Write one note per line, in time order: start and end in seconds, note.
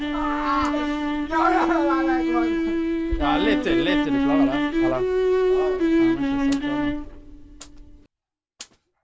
0.00 1.28 D4
1.32 3.20 E4
3.20 3.63 D4
3.67 3.86 E4
3.86 4.07 D4
4.07 4.50 C#4
4.51 4.72 D4
4.73 4.94 E4
4.95 5.79 F#4
5.79 6.17 E4
6.17 6.59 C#4
6.61 7.03 D4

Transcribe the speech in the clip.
nei, nei, kom her, kom her. Ja, litt til. Litt til du klarer det. Eller? Ja, ja. Han har ikke sagt det ennå.